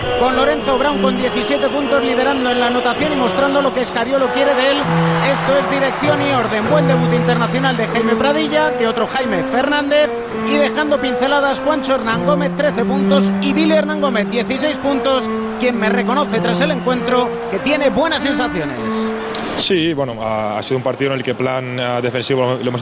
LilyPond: \new Staff \with { instrumentName = "double bass" } { \time 4/4 \tempo 4 = 99 b8 ais8 gis8 g8 gis4 ais4 | b4 fis2 b4 | e4 fis4 b,4 e4~ | e4 a4 b4 c'4~ |
c'8 ais8 a4 b4 c'4 | f4 g2. | c'8 ais8 a4 g4 f4 | ais4 c'4 d'4 a4 | }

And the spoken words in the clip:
con Lorenzo Brown con 17 puntos liderando en la anotación y mostrando lo que Escariolo quiere de él. Esto es dirección y orden. Buen debut internacional de Jaime Pradilla, de otro Jaime Fernández y dejando pinceladas Juancho Hernán Gómez 13 puntos y Billy Hernán Gómez 16 puntos, quien me reconoce tras el encuentro que tiene buenas sensaciones. Sí, bueno, ha, ha sido un partido en el que plan eh, defensivo lo, hemos